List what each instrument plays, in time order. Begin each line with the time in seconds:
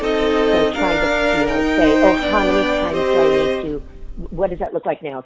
0.00 cello C4, viola D#4, violin A4 D#5
0.73 cello D4, viola D4, violin A#4 F5
1.47 cello D#4, viola D#4, violin G5
1.81 violin C5
2.18 cello B3, viola D4, violin D5
2.90 cello C4, viola G4, violin C5 D#5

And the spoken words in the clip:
So trying to you know say, oh, how many times do I need to? What does that look like now?